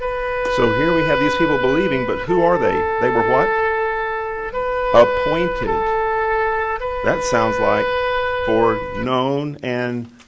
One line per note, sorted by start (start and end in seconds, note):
0.00 2.26 B4
2.27 4.53 A4
4.53 5.66 B4
5.66 6.79 A4
6.80 9.06 B4